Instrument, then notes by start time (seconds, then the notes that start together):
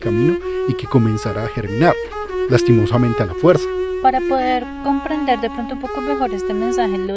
viola
0.03 F4
0.40 F#4
0.83 G#4
1.66 A#4
2.10 G#4
2.28 F#4
2.48 F4
2.93 G#4
3.30 F#4
4.16 F4
4.38 D#4
4.59 C#4
5.84 G#4
6.24 F#4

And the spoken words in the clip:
camino y que comenzara a germinar, lastimosamente a la fuerza. Para poder comprender de pronto un poco mejor este mensaje, lo